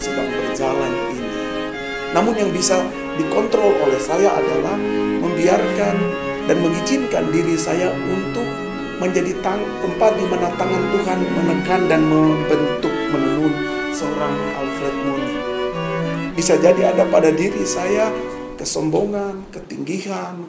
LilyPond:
<<
  \new Staff \with { instrumentName = "violin" } { \time 4/4 \tempo 4 = 103 f''8 dis''8 cis''4 dis''4 f''4 | dis''4 cis''4 c''4 ais'4 | gis'4 c''4 cis''4 dis''4 | e''1 |
dis''2 f''4 fis''4~ | fis''4 d''4 e''4 fis''4 | e''2 d''4 cis''8 d''16 e''16 | cis''2 b'2 | }
  \new Staff \with { instrumentName = "violin" } { \time 4/4 gis'4 ais'4 gis'2~ | gis'4. g'8 gis'4 g'4 | dis'4 gis'2.~ | gis'1 |
b'2. ais'4 | cis''4 b'4 a'8 g'8 fis'4 | b'4 cis''4. b'4. | ais'2 fis'2 | }
  \new Staff \with { instrumentName = "viola" } { \time 4/4 cis'8 dis'8 f'4 dis'4 cis'4 | c'4 cis'4 dis'4. cis'8 | c'4 dis'4 gis8 cis'4 c'8 | cis'1 |
fis'2 gis'4 cis'4 | fis'2 e'4 d'4~ | d'4 cis'4 d'8 fis'8 g'8 cis'8 | fis'4 e'4 d'2 | }
  \new Staff \with { instrumentName = "cello" } { \time 4/4 cis'8 c'8 ais4 c'4 cis'4 | gis4 ais4 c'8 cis'8 dis'8 dis8 | gis,4 gis8 fis8 f8 cis8 gis4 | cis2. cis'4 |
b4 a4 gis4 fis4 | ais4 b4 cis'4 d'4 | gis4 ais4 b4 e4 | fis2 b,2 | }
>>